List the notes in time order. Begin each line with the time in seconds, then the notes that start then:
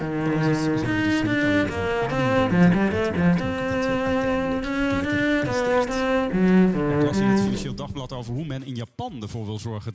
0.00 D#3
0.84 D#4
1.25 D4
1.68 A#3
2.10 C4
2.50 F3
2.73 G3
2.91 A3
3.16 F3
3.39 C4
4.63 C#4
5.04 D4
5.45 B3
5.87 C4
6.32 F#3
6.73 D3
7.11 G3